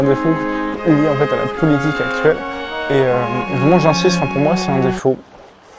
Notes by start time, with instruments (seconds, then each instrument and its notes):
0.00 cello G#3, trombone C4, viola D#4, oboe G#4
0.76 trombone G#4, viola C5, oboe D#5
1.55 cello C#4, viola C#5, oboe F5
1.93 cello C4
2.31 cello A#3, trombone C#4, oboe F#5
2.69 trombone D#4
3.06 cello G#3, trombone F4, oboe G#5
3.46 cello F#3, trombone C#4
3.85 cello F3
4.26 cello F#3
4.44 trombone F#4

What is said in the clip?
un défaut lié en fait à la politique actuelle. Et euh, vraiment j'insiste, pour moi c'est un défaut.